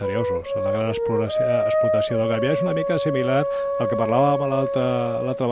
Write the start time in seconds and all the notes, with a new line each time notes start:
0.00 B4
0.42 C#5
0.85 A#4
1.26 D#5
2.09 C#5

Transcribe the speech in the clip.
seriosos. La gran explotació del gavià és una mica similar al que parlàvem l'altra